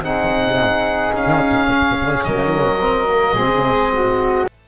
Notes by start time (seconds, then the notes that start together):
0.00 C4 D#4 G#4 F#5
1.12 C#4 F5
1.67 C#4
2.24 F#3 A#4 D#5
2.79 C4
3.09 A#3
3.34 G#3 C4 G#4
3.92 F#4